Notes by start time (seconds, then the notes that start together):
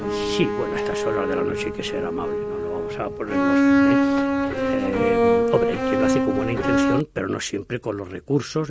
0.00 G#3
3.28 C#4
4.52 C4
4.94 A#3
5.75 C4
6.60 C#4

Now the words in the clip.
Sí, bueno, a estas horas de la noche hay que ser amable, no, no vamos a ponernos. ¿eh? Eh, hombre, hay quien lo hace con buena intención, pero no siempre con los recursos